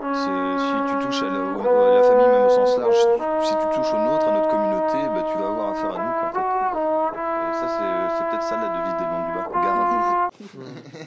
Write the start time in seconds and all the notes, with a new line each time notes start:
0.00 C#4
1.62 B3
2.80 A#3
3.18 D#4
5.96 E4
6.34 F#4
6.73 D#4
7.13 E4
9.53 F4